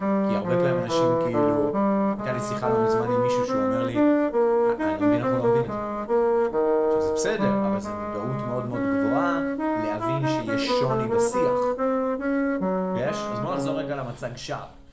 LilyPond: \new Staff \with { instrumentName = "bassoon" } { \time 4/4 \tempo 4 = 138 g4 f4 e4 d4 | g4 gis4 a4 b4 | c'4 d'4 ais4 dis'8 d'8 | c'8 ais8 gis4 ais4 dis4~ |
dis4 g4 gis2 | cis'2 dis'4 e'8 dis'8 | cis'8 b8 a8 ais8 b4 c'4 | cis'4 fis4 gis4 cis4 | }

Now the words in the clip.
כי הרבה פעמים אנשים כאילו, הייתה לי שיחה לא מזמן עם מישהו שהוא אומר לי, אני לא מבין איך הוא לא מבין את זה. עכשיו זה בסדר, אבל זה מודעות מאוד מאוד גבוהה להבין שיש שוני בשיח. יש? אז בואו נחזור רגע למצג שווא.